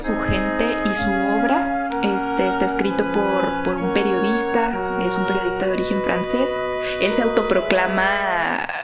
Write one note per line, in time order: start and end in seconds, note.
0.00 0.95 C4
0.00 0.94 D#4
0.00 1.90 G#4
0.00 0.96 D#5
0.96 4.71 C#4
0.96 1.89 C#4
0.96 1.89 F5
1.89 2.83 A#3
1.89 2.82 A#4
1.89 2.83 F#5
2.82 3.79 F3
2.82 3.76 B4
2.82 3.79 G#5
3.76 4.71 A#3
3.76 4.70 C#5
3.76 5.68 F#5
4.71 5.65 F#3
4.71 7.53 F#4
4.71 5.65 A#4
5.65 7.07 B3
5.65 8.45 B4
5.65 7.52 D#5
7.07 7.53 A#3
7.52 8.45 G#3
7.52 8.45 G#4
7.52 8.45 E5